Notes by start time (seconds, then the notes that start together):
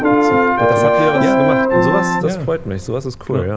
0.00 D4 F4 A4 F5
0.29 C4
0.57 A#3 D5 G5
1.13 C4 E4 C5
1.69 F3 C4 A5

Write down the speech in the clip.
zu, dazu das hat wieder was Ja. gemacht. Und sowas, das Ja. freut mich. Sowas ist cool, Genau.